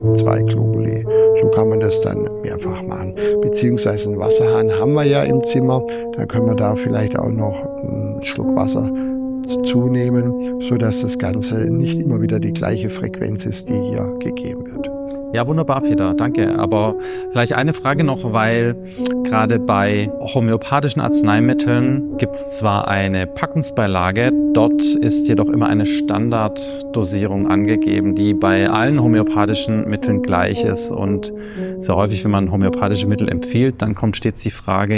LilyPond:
\new Staff \with { instrumentName = "tuba" } { \time 4/4 \tempo 4 = 57 a,4 a4 gis8 fis8 gis4 | a4 ais4 b4 cis'4 | c'4 b2 e4 | fis4 b4 cis'4 d'8 e'8 |
fis'4 fis4 b4 cis'4 | d'4 cis'2 d'4~ | d'4 cis'4 dis'4 e'8 dis'8 | cis'8 b8 ais8 gis8 fis4 b4 | }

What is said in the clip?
zwei Globuli. So kann man das dann mehrfach machen. Beziehungsweise einen Wasserhahn haben wir ja im Zimmer, dann können wir da vielleicht auch noch einen Schluck Wasser zunehmen, so dass das Ganze nicht immer wieder die gleiche Frequenz ist, die hier gegeben wird. Ja, wunderbar, Peter. Danke. Aber vielleicht eine Frage noch, weil gerade bei homöopathischen Arzneimitteln gibt es zwar eine Packungsbeilage, dort ist jedoch immer eine Standarddosierung angegeben, die bei allen homöopathischen Mitteln gleich ist. Und sehr häufig, wenn man homöopathische Mittel empfiehlt, dann kommt stets die Frage,